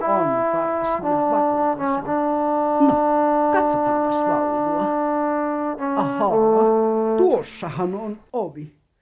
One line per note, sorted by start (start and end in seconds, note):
0.00 1.02 E4
1.02 1.77 D4
1.77 2.03 C#4
2.06 5.77 D4
5.77 6.28 C#4
6.28 7.30 A3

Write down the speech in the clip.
on paras, minä vakuutan sen. No, katsotaanpas vaunua. Ahaa, tuossahan on ovi.